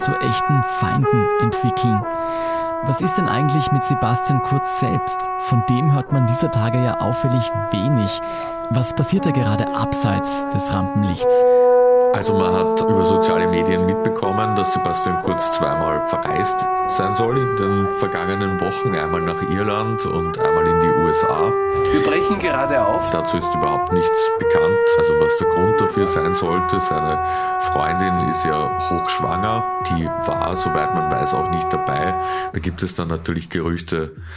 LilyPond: \new Staff \with { instrumentName = "trombone" } { \time 4/4 \tempo 4 = 59 fis'4 gis'8 fis'8 e'4 fis'4~ | fis'2 e'2~ | e'4 cis'2 b4 | a2 fis'4 e'4 |
fis'4 g'2. | a'4 g'4 e'4 f'8 a'8 | ais'4 a'8 g'8 fis'2~ | fis'4. e'8 fis'2 | }